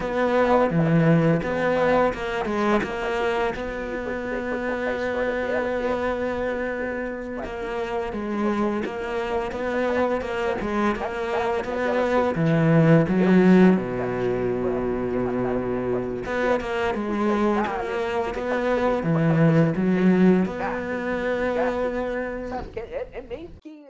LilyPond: \new Staff \with { instrumentName = "cello" } { \time 4/4 \tempo 4 = 85 b4 e4 b4 ais8 gis8 | ais4 b2.~ | b2~ b8 ais4 gis8~ | gis8 ais4 b4 ais8 gis8 ais8~ |
ais8 b4 e4 fis4 b,8~ | b,2. b8 ais8 | gis4 ais4 b4 e4 | fis4 b2. | }